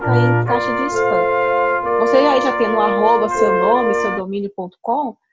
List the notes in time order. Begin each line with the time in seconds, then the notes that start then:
0.00 A#2 D4 F4 A#4
0.45 A#3 F4 A#4 D5
0.91 A3 C5 F5
1.82 A#3 A#4 D5
3.29 A3 C5
3.74 A#3 A#4 D5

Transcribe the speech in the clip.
cair em caixa de spam. Você aí já tendo arroba, seu nome, seu domínio.com,